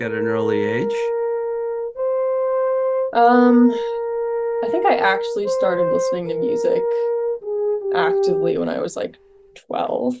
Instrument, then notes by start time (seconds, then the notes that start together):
horn
0.00 A#4
1.95 C5
3.14 A#4
5.43 C5
6.24 A#4
7.41 G#4
7.80 G4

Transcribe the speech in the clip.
at an early age? Um, I think I actually started listening to music actively when I was like 12,